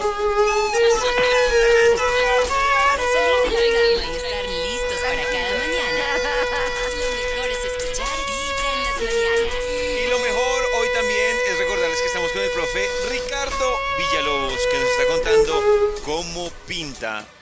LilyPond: \new Staff \with { instrumentName = "viola" } { \time 4/4 \tempo 4 = 120 gis'4. ais'8 b'4 ais'4 | b'4 cis''4 b'4 ais'4 | b'1~ | b'1 |
cis''2 ais'4 b'4~ | b'1~ | b'2. cis''4~ | cis''4 b'4. a'8 gis'4 | }